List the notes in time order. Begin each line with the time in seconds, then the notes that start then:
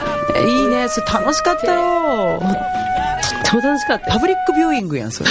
0.00 D5
0.79 D#5
1.57 E5
2.39 F#5
3.17 G#5
4.00 F#5